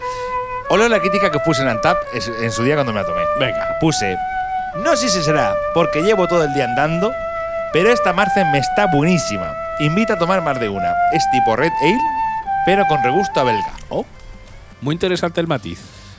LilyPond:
\new Staff \with { instrumentName = "flute" } { \time 4/4 \tempo 4 = 140 b'4. cis''8 d''4 e''4 | d''8. cis''2~ cis''16 d''4 | e''4 fis''2 d''4~ | d''2 e''4 fis''4 |
e''2 d''4 g''4 | fis''4 e''2.~ | e''4 f''4 g''4 a''4~ | a''4 g''2 a''4 | }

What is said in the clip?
Oleo la crítica que puse en Antap en su día cuando me la tomé. Venga. Puse, no sé si será porque llevo todo el día andando, pero esta Marzen me está buenísima. Invita a tomar más de una. Es tipo Red Ale, pero con regusto a belga. Oh, muy interesante el matiz.